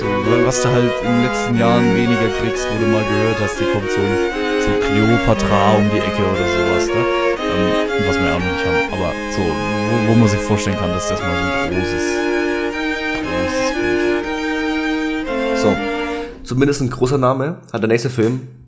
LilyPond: <<
  \new Staff \with { instrumentName = "violin" } { \time 4/4 \tempo 4 = 118 b'8 cis''8 dis''4 f''4 fis''4~ | fis''4 gis''2~ gis''8 fis''8~ | fis''4. f''4 dis''4.~ | dis''8 f''4 cis''4 dis''4 f''8~ |
f''8 g''4 gis''2~ gis''8~ | gis''4 dis''4 f''4 gis''4~ | gis''4 g''4 gis''2 | g''2 f''2 | }
  \new Staff \with { instrumentName = "violin" } { \time 4/4 fis'4 b'2 ais'4 | cis''8 dis''16 cis''16 dis''8 cis''4. c''8 ais'8~ | ais'8 gis'4. cis''4. c''8~ | c''4. ais'4 gis'4.~ |
gis'8 ais'4 c''2~ c''8~ | c''2 cis''4 ais'4~ | ais'2 c''4 ais'4~ | ais'2 c''4 ais'4 | }
  \new Staff \with { instrumentName = "viola" } { \time 4/4 dis'8 e'8 fis'4 gis'4 cis'4 | fis'4. f'8 fis'8 gis'8 f'8 fis'8 | f'8 dis'4 cis'4 ais'4 gis'8~ | gis'8 f'2 dis'4 cis'8~ |
cis'4. dis'2~ dis'8~ | dis'4 gis'2 f'4~ | f'4 dis'2 f'4 | dis'2 c'4 d'4 | }
  \new Staff \with { instrumentName = "cello" } { \time 4/4 b,4 b8 ais8 gis4 fis4 | ais4 b8 cis'8 dis'8 f'8 cis'8 dis'8 | cis'8 c'4 cis'8 ais8 g4 gis8~ | gis8 a4 ais4 c'4 cis'8~ |
cis'8 ais4 gis2~ gis8~ | gis2 cis'4 d'4~ | d'4 dis'4 c'4 d'4 | dis'2 a4 ais4 | }
>>